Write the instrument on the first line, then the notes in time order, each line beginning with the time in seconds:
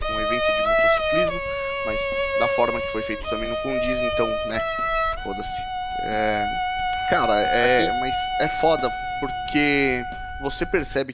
violin
0.01 D#5
0.65 E5
0.97 D#5
1.28 C#5
3.23 D#5
4.53 E5
5.16 F#5